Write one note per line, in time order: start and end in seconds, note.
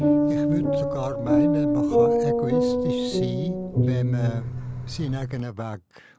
0.00 0.62 D4
0.64 1.26 C#4
1.27 1.89 D4
1.91 2.49 A#3
2.49 3.12 B3
3.12 3.74 F#3
3.75 4.38 B2